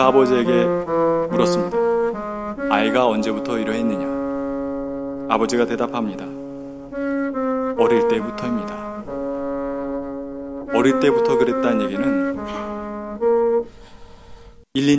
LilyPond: \new Staff \with { instrumentName = "bassoon" } { \time 4/4 \tempo 4 = 141 gis4 f4 e4 f4 | ais4 gis4 cis'4 cis4~ | cis1~ | cis1~ |
cis16 cis'4 c'4 ais4 gis8.~ | gis4~ gis16 cis2~ cis8.~ | cis4 cis'8 c'8 ais4 c'4 | cis'4 gis2 ais4 | }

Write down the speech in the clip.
아버지에게 물었습니다. 아이가 언제부터 이러했느냐? 아버지가 대답합니다. 어릴 때부터입니다. 어릴 때부터 그랬다는 얘기는 1,